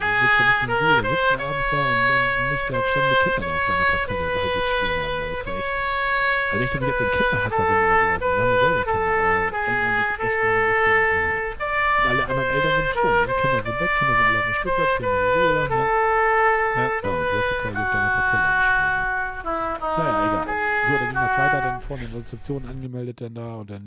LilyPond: \new Staff \with { instrumentName = "oboe" } { \time 4/4 \tempo 4 = 88 gis'4 ais'8 c''8 cis''2 | c''4 cis''4 b'2 | cis''2 b'4 a'4 | b'4 a'4 gis'4 a'4~ |
a'4 d''4 c''4 ais'8 c''8 | d''4. c''8 b'4 a'4~ | a'4 b'4 fis'2~ | fis'8 e'8 dis'4 gis'4 fis'4 | }